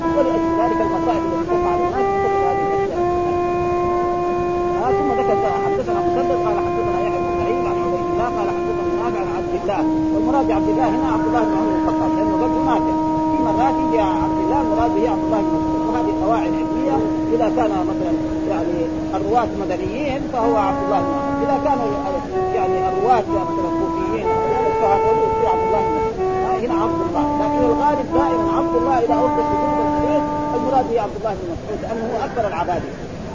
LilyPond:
\new Staff \with { instrumentName = "saxophone" } { \time 4/4 \tempo 4 = 62 e'4. f'8 g'4 f'4~ | f'4 g'4 f'2~ | f'2 dis'2~ | dis'1~ |
dis'1~ | dis'4 cis'2 fis'4 | e'4 a'2 fis'8 e'8 | d'4 e'4 d'2 | }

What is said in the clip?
ولأجل ذلك المصائب التي تقع على الناس بسبب هذه الأشياء. آه ثم ذكر حدثنا مسدد قال حدثنا يحيى بن سعيد عن عبيد الله قال حدثنا نافع عن عبد الله. والمراد بعبد الله هنا عبد الله بن عمر بن الخطاب لأنه قبله نافع. في مرات يجي عبد الله المراد به عبد الله بن مسعود. وهذه قواعد علمية. إذا كان مثلا يعني الرواة مدنيين فهو عبد الله بن عمر، إذا كانوا يعني الرواة مثلا كوفيين فهذا يصير عبد الله بن مسعود. هنا عبد الله. لكن الغالب دائما عبد الله اذا اطلق في كتب الحديث المراد به عبد الله بن مسعود لأنه هو اكبر العبادة.